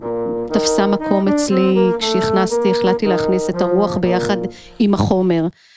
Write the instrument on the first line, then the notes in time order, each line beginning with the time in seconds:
bassoon
0.00 A#2
0.48 D#3
0.99 D#4
1.25 D4
1.49 C4
1.74 A#3
2.00 A3
2.48 A#3
3.03 D#3
3.52 F3
4.01 A#2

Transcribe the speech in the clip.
תפסה מקום אצלי, כשהכנסתי, החלטתי להכניס את הרוח ביחד עם החומר.